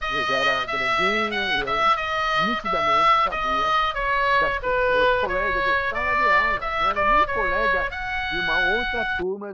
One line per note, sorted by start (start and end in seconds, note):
0.01 0.67 D#5
0.67 1.30 E5
1.30 1.63 F#5
1.66 1.96 E5
1.96 2.62 D#5
2.64 3.30 E5
3.31 3.94 D#5
3.94 4.60 C#5
4.62 5.28 B4
5.28 5.93 C#5
5.93 6.59 D5
6.61 6.94 E5
6.95 7.26 D5
7.26 7.90 C#5
7.90 9.22 F#5